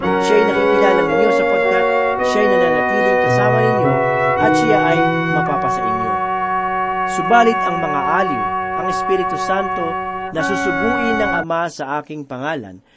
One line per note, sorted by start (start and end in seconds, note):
0.00 0.53 F#3
0.00 1.60 C#4
0.00 0.53 A#4
0.00 1.08 F#5
0.53 1.08 G#3
0.53 1.08 B4
1.08 2.17 A#3
1.08 2.18 C#5
1.08 2.17 F5
1.63 10.34 F#4
2.18 3.26 B3
2.18 5.45 B4
2.18 3.82 D#5
3.26 3.80 B2
3.82 4.37 C#3
3.82 4.36 E5
4.36 4.91 D#3
4.36 5.45 F#5
4.91 5.45 E3
5.45 11.44 F#3
5.45 11.44 A#4
5.45 10.36 C#5
10.34 11.43 C#4
10.34 11.44 F#5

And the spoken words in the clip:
Siya ay nakikilala ninyo sapagkat siya ay nananatiling kasama ninyo at siya ay mapapasa inyo. Subalit ang mga aliw, ang Espiritu Santo na susuguin ng Ama sa aking pangalan,